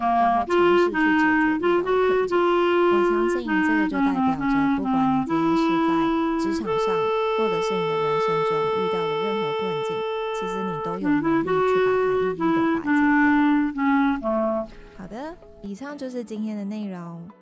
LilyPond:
\new Staff \with { instrumentName = "clarinet" } { \time 4/4 \tempo 4 = 131 ais4 f'4 dis'4. f'8 | fis'4 f'2~ f'8 dis'8~ | dis'8 cis'8 c'8 cis'4 c'4 e'8~ | e'2~ e'8 a'4.~ |
a'1~ | a'1 | d'8 e'8 fis'2 e'4 | d'2 cis'4 a4 | }